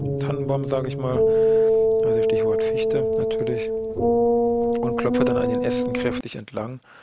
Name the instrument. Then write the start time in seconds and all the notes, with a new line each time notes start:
tuba
0.00 C#3
1.13 A3
3.99 A#3
5.08 B3